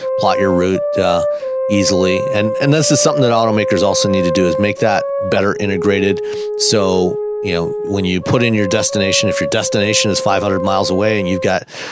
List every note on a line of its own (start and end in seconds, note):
0.00 0.68 C5
0.72 1.40 D5
1.40 2.76 C5
2.78 3.43 D5
3.43 4.75 C5
4.75 5.44 C#5
5.48 8.20 G#4
8.20 8.54 C#5
8.54 8.87 C5
8.87 9.55 C#5
9.57 11.62 C5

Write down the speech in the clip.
plot your route. Uh, easily and and this is something that automakers also need to do is make that better integrated so you know, when you put in your destination, if your destination is 500 miles away and you've got